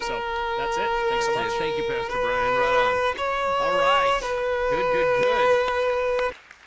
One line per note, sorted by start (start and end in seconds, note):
0.00 2.09 A#4
2.09 3.14 B4
3.17 4.21 C#5
4.21 6.32 B4